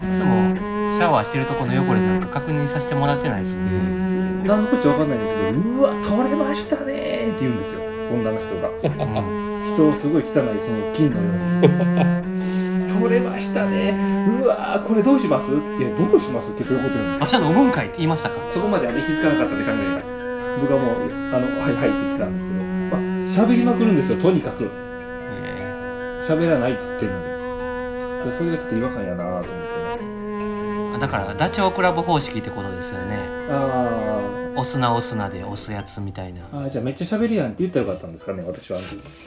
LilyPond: \new Staff \with { instrumentName = "cello" } { \time 4/4 \tempo 4 = 54 fis8 gis8 ais8 fis8 b4 fis4 | b8 a8 gis4 a2 | gis4 a4 f4 fis4 | g4 gis2 cis'8 b8 |
ais4 dis'8 cis'8 b4 cis'4 | fis2 b2~ | b2~ b8 ais8 gis4 | ais4 b2. | }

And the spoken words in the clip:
いつもシャワーしてるとこの汚れなんか確認させてもらってないですもんね、うん。何のこっちゃ分かんないんですけどうわ取れましたねーって言うんですよ。女の人が。うん。人すごい汚いその金のように。取れましたねうわーこれどうします？っていやどうしますってどういうことやねん。あじゃあ飲むんかいって言いましたか？そこまであの行き着かなかったんで考えが僕はもうあのはいはいって言ってたんですけどまあ喋りまくるんですよとにかく。え。喋らないって言ってんのに。でそれがちょっと違和感やなと思ってね。えだからダチョウ倶楽部方式ってことですよね。あ押すな押すなで押すやつみたいな。ーあーじゃあめっちゃ喋るやんって言ったらよかったんですかね私は。